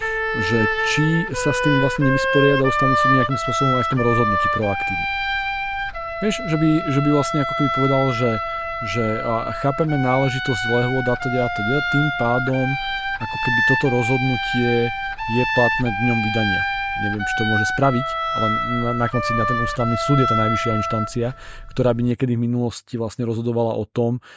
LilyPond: \new Staff \with { instrumentName = "oboe" } { \time 4/4 \tempo 4 = 91 a'2 b'4 c''4 | d''4 e''4 d''4 g''4~ | g''4 e''2.~ | e''2. fis''4~ |
fis''4 f''2 g''4 | a''4 g''2 a''4 | g''2 fis''4 e''4~ | e''4 d''4 e''2 | }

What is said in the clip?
že či sa s tým vlastne nevysporiada ústavný súd nejakým spôsobom aj v tom rozhodnutí proaktívne. Vieš, že by, že by vlastne ako keby povedal, že, že chápeme náležitosť lehôd a teda teda, tým pádom ako keby toto rozhodnutie je platné dňom vydania. Neviem, či to môže spraviť, ale na, na konci dňa ten ústavný súd je tá najvyššia inštancia, ktorá by niekedy v minulosti vlastne rozhodovala o tom,